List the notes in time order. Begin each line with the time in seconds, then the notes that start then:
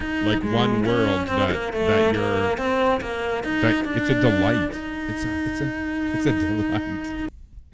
0.00 D#4
0.41 G#3
0.86 C#4
1.27 C4
1.51 A#3
1.73 A3
2.14 A#3
2.57 C4
3.00 A#3
3.43 D#4
3.84 D4
4.72 D#4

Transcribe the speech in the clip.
like one world that that you're that it's a delight it's a it's a it's a delight